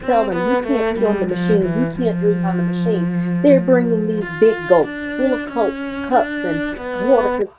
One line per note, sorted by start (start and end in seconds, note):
0.02 0.32 C4
0.32 0.63 B3
0.63 0.95 A3
0.96 1.28 G3
1.29 1.62 F3
1.62 1.95 E3
1.96 4.21 F3
4.21 4.83 F4
4.83 5.48 D4
5.48 6.11 C#4
6.11 6.76 D4
6.77 7.41 B3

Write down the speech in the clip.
tell them you can't eat on the machine, you can't drink on the machine, they're bringing these big gulps full of cups and water because